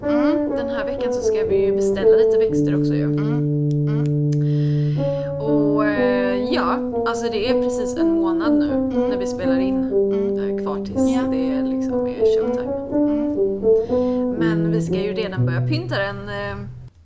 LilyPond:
\new Staff \with { instrumentName = "tuba" } { \time 4/4 \tempo 4 = 121 d'4 cis'4 b8 a8 g4 | a4 d2.~ | d2 cis'4 d'4 | b2 ais4 b4 |
e'4 d'8 c'8 b4 c'4 | g2 c'2 | b8 a8 b8 cis'8 d'4 g8 a8 | b4 e4 fis4 b,4 | }